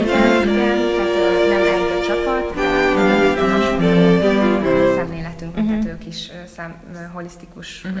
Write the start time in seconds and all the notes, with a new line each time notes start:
0.00 A3 F4 C5
0.08 F5
0.44 A#3 A#4 D5
2.53 B3 D4 G4 G5
2.96 F5
3.36 C4 E5
3.77 F3 A4 D5
4.21 G3 B3 G4
4.41 F4
4.61 C3 G3 E4 C5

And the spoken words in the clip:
Igen, uh-huh. igen, tehát uh, nem egy a csapat, de uh-huh. nagyon-nagyon uh-huh. hasonló uh, szemléletünk, uh-huh. tehát ők is uh, szem, uh, holisztikus uh-huh.